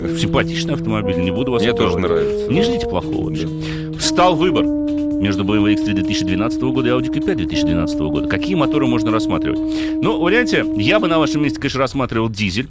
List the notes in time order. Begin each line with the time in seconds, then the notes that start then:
0.00 E3
1.01 B3
1.51 A#3
2.02 G#3
2.53 A#3
2.99 D#3
4.01 D#4
4.50 D4
5.50 D#4
7.52 D4
8.52 D#4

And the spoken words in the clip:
Симпатичный автомобиль, не буду вас Мне тоже нравится. Не да. ждите плохого вообще. Да. Стал выбор между BMW X3 2012 года и Audi Q5 2012 года. Какие моторы можно рассматривать? Ну, в варианте, я бы на вашем месте, конечно, рассматривал дизель.